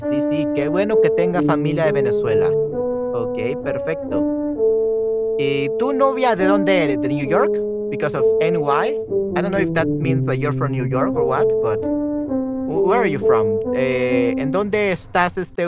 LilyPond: \new Staff \with { instrumentName = "tuba" } { \time 4/4 \tempo 4 = 132 d'2 a4 d4 | gis4 a4 b2 | cis'4 d'4 a2~ | a2 d'2 |
gis2 a2 | g8 f8 e8 d8 c2 | c'8 ais8 a4 d'4 c'4 | g4 a4 b4 c'4 | }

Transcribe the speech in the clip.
sí, sí, qué bueno que tenga familia de Venezuela. Okey, perfecto. ¿Y tu novia de dónde eres? ¿De New York? Because of NY? I don't know if that means that you're from New York or what, but where are you from? Eh, ¿en dónde estás, este,